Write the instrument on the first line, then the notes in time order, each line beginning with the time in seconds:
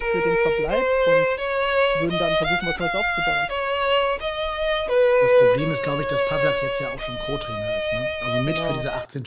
violin
0.00 A#4
0.69 C5
1.37 C#5
2.10 D#5
2.44 F5
2.60 F#5
2.79 F5
3.49 C#5
4.20 D#5
4.88 B4
5.57 C#5
6.98 D#5